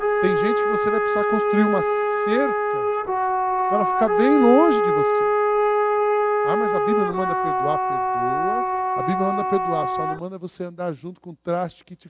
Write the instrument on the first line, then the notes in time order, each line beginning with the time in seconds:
trombone
0.00 G#4
3.06 F#4
4.06 G#4
7.13 F#4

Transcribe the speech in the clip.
tem gente que você vai precisar construir uma cerca para ela ficar bem longe de você. Ah, mas a Bíblia não manda perdoar, perdoa. A Bíblia manda perdoar, só não manda você andar junto com o traste que te